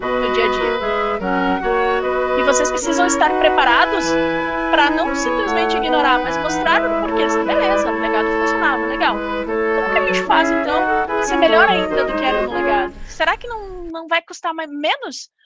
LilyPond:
<<
  \new Staff \with { instrumentName = "flute" } { \time 4/4 \tempo 4 = 149 dis''2 e''4 fis''4~ | fis''4 dis''2 cis''4 | fis''4 gis''2.~ | gis''4. fis''2 gis''8 |
fis''8 e''4 cis''4 d''4 cis''8~ | cis''2~ cis''8 b'4 cis''8~ | cis''4. e''4 fis''4 gis''8~ | gis''8 e''8 dis''2 cis''4 | }
  \new Staff \with { instrumentName = "oboe" } { \time 4/4 b'2. ais'4 | cis''4 b'2 ais'4 | b'1~ | b'8 cis''2 b'4.~ |
b'4. a'4 b'4 a'8~ | a'2~ a'8 b'4 a'8~ | a'4. gis'4 fis'4 b'8 | cis''4. c''16 ais'16 c''4 gis'4 | }
  \new Staff \with { instrumentName = "clarinet" } { \time 4/4 fis'2 gis'4 cis'4 | fis'2. e'4 | fis'4 e'2.~ | e'2~ e'8 dis'4 e'8 |
dis'8 e'2.~ e'8~ | e'1~ | e'8 fis'4 e'4 b'8 a'8 gis'8 | e'8 a'4 fis'8 dis'8 gis'16 fis'16 f'4 | }
  \new Staff \with { instrumentName = "bassoon" } { \time 4/4 b,4 b8 ais8 gis4 fis4 | ais4 b2 cis'4 | dis'4 e'4 e4 e'4 | dis'8 cis'8 b8 a4 b4 e8~ |
e8 gis4 a4 gis4 a8~ | a2~ a8 gis4 a8~ | a8 gis8 fis8 cis'4 dis'4 e'8 | cis'8 a8 fis8 dis8 gis4 cis4 | }
>>